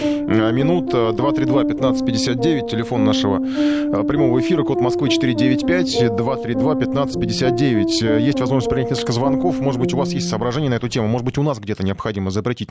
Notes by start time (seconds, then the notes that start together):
0.00 D4
0.27 E4
0.59 C4
0.87 F4
1.18 D#4
1.46 D4
1.79 C4
2.38 A#3
2.95 C4
3.54 D4
4.15 E4
4.74 F4
5.06 E4
5.35 D4
5.61 C4
5.93 A#3
6.53 C4
7.13 F3
7.44 F4
7.73 E4
8.05 D4
8.32 C4
8.60 A#3
9.23 C4
9.78 F3